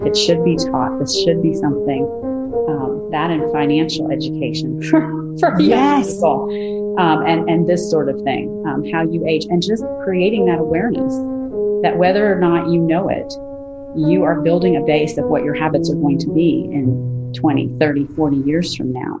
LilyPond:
\new Staff \with { instrumentName = "tuba" } { \time 4/4 \tempo 4 = 107 gis8 ais8 c'4 g4 gis8 ais8 | c'8 ais8 gis4 ais4 dis4~ | dis2 g4 gis4~ | gis1~ |
gis4. cis'4 ais4 c'8~ | c'8 gis4 cis'2~ cis'8~ | cis'4 d'4 ais4 b4 | e4 fis4 b,2 | }